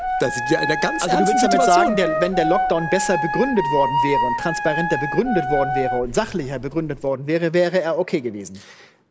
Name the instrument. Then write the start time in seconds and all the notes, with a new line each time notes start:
flute
0.00 F#5
0.21 G#5
1.05 F#5
1.46 F5
1.87 D#5
2.31 F#5
2.74 G#5
3.55 A#5
4.38 G#5
5.23 F#5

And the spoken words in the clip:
da sind wir in einer ganz also ernsten Situation. Also du würdest damit sagen, der, wenn der Lockdown besser begründet worden wäre und transparenter begründet worden wäre und sachlicher begründet worden wäre, wäre er okay gewesen.